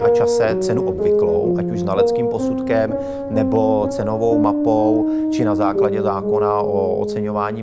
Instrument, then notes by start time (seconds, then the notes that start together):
tuba
0.00 A#3
0.48 F#3
0.98 G#3
1.43 F3
1.94 A#3
2.37 C4
2.88 C#4
3.32 C4
3.81 C#4
4.29 D4
4.76 D#4
5.73 G3
6.21 G#3